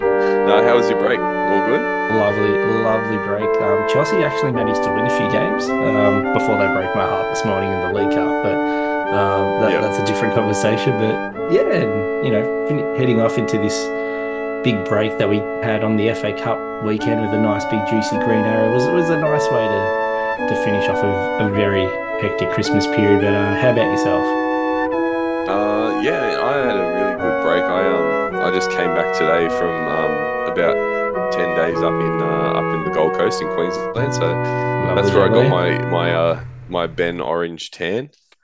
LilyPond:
<<
  \new Staff \with { instrumentName = "trumpet" } { \time 4/4 \tempo 4 = 53 g'4 d''2 c''4 | d''4 e''8 f''8 g''4 fis''4 | g''2 e''2~ | e''2. fis''4 |
gis''4 a''4 gis''8 fis''8 e''4 | fis''8 gis''8 a''4 gis''2 | fis''8 e''8 fis''8 e''8 dis''4 e''8 dis''8 | cis''2 b'2 | }
  \new Staff \with { instrumentName = "horn" } { \time 4/4 d'4 a'4 ais'4 a'4 | g'2 a'2 | b'2 a'2~ | a'1 |
b'4 cis''4 b'4. a'8~ | a'4 b'2 e''8 dis''8 | cis''8 b'8 ais'4 b'2~ | b'4 ais'4 fis'2 | }
  \new Staff \with { instrumentName = "trombone" } { \time 4/4 ais4 d'4 g'4 e'4 | d'4 c'8 d'8 e'4 d'4~ | d'2 cis'2~ | cis'2. d'4~ |
d'4 e'4 d'4 e'4 | d'8 e'8 fis'4 e'8 fis'8 gis'4 | cis'4 fis'2 e'8 fis'8 | gis'4 fis'8 e'8 d'2 | }
  \new Staff \with { instrumentName = "tuba" } { \time 4/4 g4 fis4 g4 a4 | b4 c'4 cis'4 d'4 | g2 a2~ | a2. d'8 cis'8 |
b4 a4 b4 cis'4 | d'4 dis'4 e'8 dis'8 cis'8 b8 | ais8 gis8 fis4 b8 ais8 gis8 fis8 | e4 fis4 b,2 | }
>>